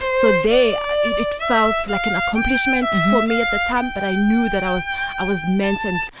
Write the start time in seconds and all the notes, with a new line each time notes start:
0.00 C5
0.49 D5
1.39 E5
1.88 F5
2.34 G5
2.81 E5
3.27 F5
3.76 G5
5.62 A5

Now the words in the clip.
So there, it, it felt like an accomplishment Mm-hmm. for me at the time, but I knew that I was I was meant and